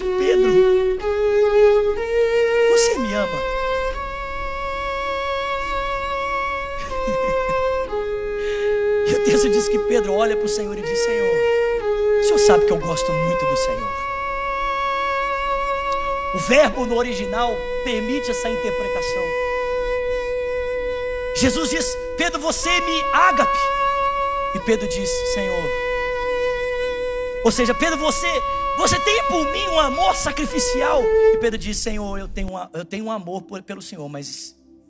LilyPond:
\new Staff \with { instrumentName = "viola" } { \time 4/4 \tempo 4 = 61 fis'4 gis'4 ais'4 c''4 | cis''2. c''4 | gis'2. ais'4 | gis'4 c''4 cis''2~ |
cis''4 b'2.~ | b'2. cis''4~ | cis''4 b'2. | cis''2. b'8 a'8 | }